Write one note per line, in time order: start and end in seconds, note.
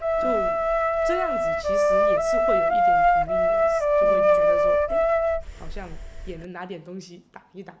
0.00 1.64 E5
1.64 2.16 D5
2.16 2.70 E5
2.70 3.24 F5
3.27 3.80 E5
3.80 4.87 D5
4.87 5.42 E5